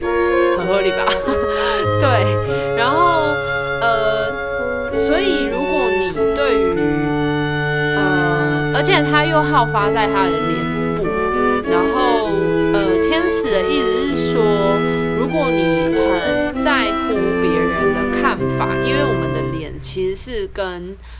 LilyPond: <<
  \new Staff \with { instrumentName = "oboe" } { \time 4/4 \tempo 4 = 98 cis''4 fis''4 dis''2 | f''1 | fis''4 a''4 e''4 fis''4~ | fis''1 |
e''2 d''4 cis''4 | b'4 cis''4 dis''4 e''4~ | e''4 g''4 fis''4 e''4 | d''2 c''2 | }
  \new Staff \with { instrumentName = "horn" } { \time 4/4 ais'8 c''8 cis''2 c''4 | cis''1~ | cis''2 a'2~ | a'1~ |
a'4. gis'8 fis'4 e'8 fis'8 | gis'4 a'2 gis'4~ | gis'4 b'4 c''8 d''8 e'4 | a'4 g'8 f'8 e'2 | }
  \new Staff \with { instrumentName = "viola" } { \time 4/4 f'4 ais'4 gis'2~ | gis'1 | cis'4 fis'4 cis'4 d'4~ | d'1 |
cis'4 b4 a8 b8 cis'8 d'8 | e'2 fis'4 b4~ | b4 e'4. d'8 c'4~ | c'4 b4 g2 | }
  \new Staff \with { instrumentName = "tuba" } { \time 4/4 ais4 fis4 gis4 gis,4 | cis2. cis'8 b8 | a8 gis8 fis4 a4 d4~ | d1 |
a4 e4 fis8 gis8 a4 | e4 a4 fis4 e4~ | e2 a8 b8 c'4 | f4 g4 c2 | }
>>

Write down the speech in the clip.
很合理吧？对，然后呃。所以，如果你对于，呃，而且它又好发在他的脸部，然后，呃，天使的意思是说，如果你很在乎别人的看法，因为我们的脸其实是跟